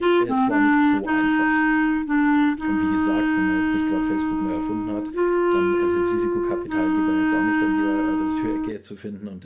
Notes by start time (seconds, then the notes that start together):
0.00 F4
0.27 C4
0.49 D4
1.04 D#4
2.05 D4
2.57 D#4
5.13 F4
6.67 D#4